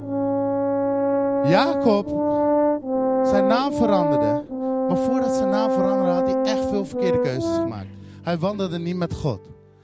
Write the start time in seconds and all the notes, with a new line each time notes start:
0.00 C#4
2.04 D4
2.81 C4
3.64 D4
4.49 C4
6.91 B3
7.33 E4